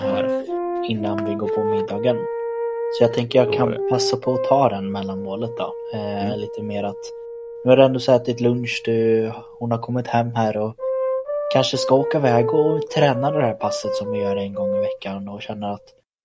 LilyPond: \new Staff \with { instrumentName = "horn" } { \time 4/4 \tempo 4 = 128 c'4 f'4 e'4 a'4 | ais'2. gis'4 | g'4 c''4 ais'2~ | ais'1~ |
ais'1~ | ais'2. c''4 | d''4 c''8 ais'8 a'4. b'8 | cis''4 d''8 c''8 b'4 c''4 | }